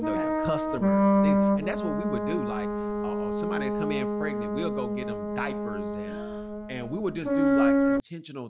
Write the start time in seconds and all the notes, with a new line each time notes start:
0.00 D#4
0.80 G3
1.59 G#3
7.24 C#4